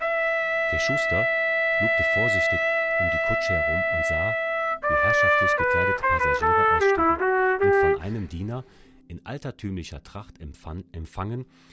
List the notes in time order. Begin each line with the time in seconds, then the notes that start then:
0.00 E5
4.82 D5
5.58 B4
6.02 C5
6.19 B4
6.41 A4
6.80 G4
6.97 E4
7.20 F#4
7.60 G4